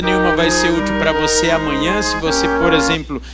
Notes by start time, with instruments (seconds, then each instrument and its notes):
0.00 bassoon D#3, clarinet D#4, oboe G4, flute A#4
0.37 bassoon F3, oboe G#4
0.73 bassoon G3, oboe A#4
1.11 bassoon D#3
1.46 bassoon G#3, flute C5
1.85 oboe G#4
2.23 bassoon A#3, clarinet C#4, oboe G4, flute C#5
2.59 oboe F4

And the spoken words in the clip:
nenhuma vai ser útil para você amanhã, se você, por exemplo,